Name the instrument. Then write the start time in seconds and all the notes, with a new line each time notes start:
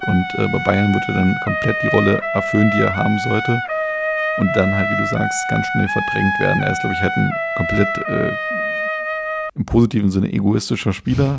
trumpet
0.00 F#5
1.46 D#5
2.21 E5
2.94 F#5
3.68 D#5
4.41 E5
5.15 F#5
5.86 G#5
6.59 F#5
7.31 E5
8.04 D#5